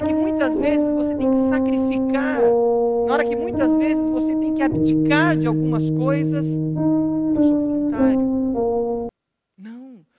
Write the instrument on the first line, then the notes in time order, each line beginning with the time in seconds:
tuba
0.00 D#4
0.59 D4
1.18 C4
2.35 A#3
3.53 D#4
4.72 D#3
6.75 D#4
7.34 D4
7.97 C4
8.54 A#3